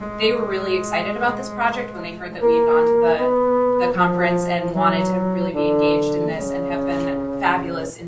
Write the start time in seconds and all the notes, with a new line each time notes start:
0.00 G#3
2.40 A#3
3.16 B3
3.94 F3
4.73 F#3
5.52 D3
6.35 C#3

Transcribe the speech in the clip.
they were really excited about this project when they heard that we had gone to the the conference and wanted to really be engaged in this and have been fabulous in